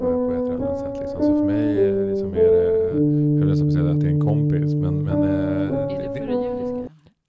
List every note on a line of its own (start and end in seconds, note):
0.00 0.58 B3
0.59 1.17 C#4
1.19 1.74 D4
1.74 2.32 G3
2.34 2.90 A3
2.90 5.09 D3
5.09 5.67 D4
5.70 6.27 C#4
6.27 6.85 B3